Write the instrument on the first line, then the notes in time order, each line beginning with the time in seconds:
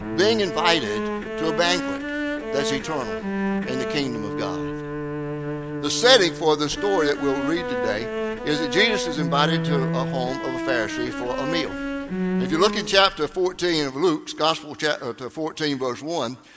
cello
0.00 A2
0.44 A3
0.82 G#3
1.24 A3
1.62 C#4
2.00 D4
2.40 A3
2.81 A#3
3.03 A3
3.22 G3
3.64 A3
3.99 D3
6.75 D4
7.15 C#4
7.54 B3
7.99 A3
8.37 B3
9.16 E3
10.27 E4
10.88 D#4
11.10 C#4
11.26 C4
11.67 C#4
12.10 F#3
12.49 G#3